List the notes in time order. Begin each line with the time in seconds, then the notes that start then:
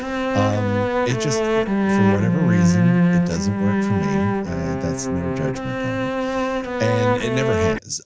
0.00 C4
0.54 B3
1.12 A3
1.66 G3
2.19 F3
3.35 G3
4.45 C3
5.55 C4
6.64 B3
7.20 A3